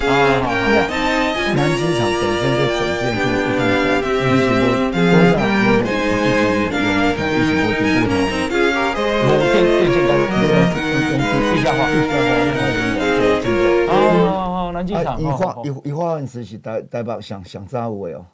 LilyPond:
<<
  \new Staff \with { instrumentName = "violin" } { \time 4/4 \tempo 4 = 134 f''4 g''4 a''4 gis''8 ais''8~ | ais''2 g''2 | f''4 e''2 f''4 | g''4 gis''2 f''4 |
g''4. gis''8 ais''4 f''4 | dis''4 f''8 dis''8 cis''4 dis''4 | fis''4 f''8 fis''16 gis''16 fis''4 f''4 | fis''4 f''8 dis''8 cis''4 c''4 | }
  \new Staff \with { instrumentName = "violin" } { \time 4/4 gis'4 ais'4 dis''4. cis''8 | d''2. g'4~ | g'2. gis'4 | ais'4 c''2 ais'4~ |
ais'2. gis'8 ais'8 | c''2 ais'2~ | ais'4 b'4 ais'2~ | ais'4 gis'4 ais'4. a'8 | }
  \new Staff \with { instrumentName = "viola" } { \time 4/4 cis'2 dis'4 f'4~ | f'2. d'4~ | d'4 c'2. | ais4 dis'2 d'4 |
dis'2 cis'8 dis'8 f'8 g'8 | gis'8 fis'8 f'2 ais4 | dis'2. d'4 | dis'2 f'4 fis'8 f'16 dis'16 | }
  \new Staff \with { instrumentName = "cello" } { \time 4/4 cis'8 c'8 ais4 c'4 cis'16 g16 cis'8 | ais2. b4~ | b4 c'2 f4 | g4 gis2 ais4 |
dis4 dis'4 ais8 c'8 cis'4 | gis4 a4 ais8 gis8 fis8 f8 | dis4 gis4 dis4 ais4 | dis'8 cis'8 c'4 ais4 dis8 f8 | }
>>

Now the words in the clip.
啊，好好。你看南机场本身这整建住住宅，一起不过在民国五五十几年的用的时候，一起不点波条呢。无电电线杆，你拢地拢拢地地下化，地下化，你看是偌做偌进步啊！南机场，一化一一化是是台台北上上早有诶哦。